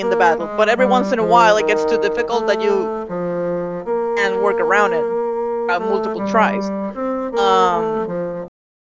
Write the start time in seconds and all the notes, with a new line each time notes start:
0.01 A#3
0.38 G#3
0.76 G3
1.19 F3
1.56 D#3
2.29 A3
3.08 F3
3.85 A#3
5.78 A3
6.16 G3
6.93 C4
7.31 A#3
7.69 A3
8.07 F3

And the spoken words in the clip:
in the battle. But every once in a while, it gets too difficult that you can work around it. Uh, multiple Mm. tries. Um,